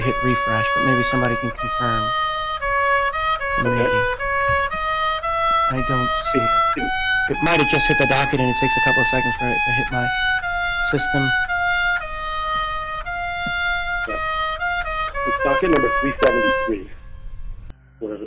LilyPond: \new Staff \with { instrumentName = "oboe" } { \time 4/4 \tempo 4 = 115 cis''2. dis''4~ | dis''4 cis''4 dis''8 cis''8 b'4 | cis''4 dis''4 e''4 dis''4 | e''4 fis''4 gis''2 |
a''2 gis''4 fis''4 | f''4 fis''4 f''4 dis''4~ | dis''4 f''2 dis''4 | f''8 dis''8 cis''8 c''8 cis''4 c''4 | }